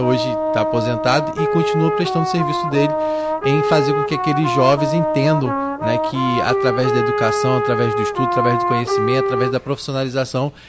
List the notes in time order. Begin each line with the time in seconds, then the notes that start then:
0.00 D#4
1.36 G#4
2.04 F#4
2.38 F4
2.73 D#4
3.41 G#4
4.10 F#4
4.43 F4
4.75 D#4
5.45 C#4
5.79 D#4
6.14 F4
6.46 G4
6.82 G#4
8.15 F4
8.86 G4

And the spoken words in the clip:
Hoje está aposentado e continua prestando serviço dele em fazer com que aqueles jovens entendam né, que através da educação, através do estudo, através do conhecimento, através da profissionalização,